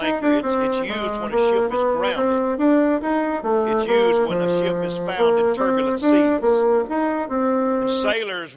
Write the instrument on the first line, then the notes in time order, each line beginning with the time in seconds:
bassoon
0.01 D#4
0.21 D4
0.42 C4
0.88 G#3
1.30 A#3
1.69 B3
2.16 C4
2.58 D4
3.01 D#4
3.42 A3
3.86 A#3
4.28 F3
5.17 A#3
5.56 C4
6.01 D4
6.41 A#3
6.89 D#4
7.28 C4